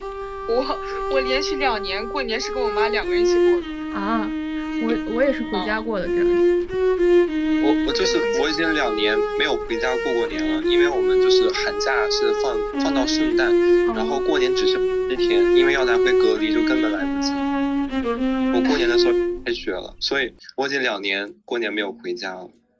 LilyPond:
\new Staff \with { instrumentName = "viola" } { \time 4/4 \tempo 4 = 99 g'1 | gis'4 f'4 dis'2~ | dis'2 f'4 fis'8 f'8 | dis'4 ais'4 gis'2 |
ais'4 dis'8 f'8 fis'4 gis'4~ | gis'4 cis'8 dis'8 f'4 fis'4~ | fis'4 f'4 fis'4 dis'4 | cis'4. c'16 ais16 c'4 f'4 | }